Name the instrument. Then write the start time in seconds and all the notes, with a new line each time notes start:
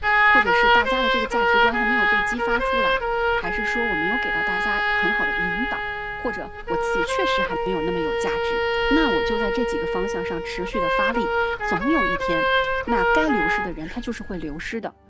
oboe
0.02 G#4
0.45 A#4
0.85 C5
1.30 A#4
1.72 G#4
2.38 A#4
2.59 C5
3.00 A#4
3.41 G#4
6.67 A#4
7.07 C5
7.48 A#4
10.72 C5
11.13 A#4
11.59 G#4
11.80 C#5
12.19 C5
12.86 A#4
13.27 G#4